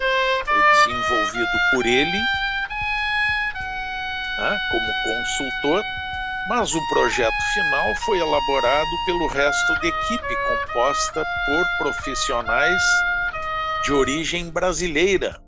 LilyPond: \new Staff \with { instrumentName = "oboe" } { \time 4/4 \tempo 4 = 135 c''4 d''4 dis''4 f''4 | g''2 gis''2 | fis''1~ | fis''2. ais''4 |
gis''2 ais''2~ | ais''4 f''4 dis''4 cis''4 | dis''4 f''2 dis''4 | f''2 dis''2 | }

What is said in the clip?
foi desenvolvido por ele né, como consultor, mas o projeto final foi elaborado pelo resto da equipe, composta por profissionais de origem brasileira,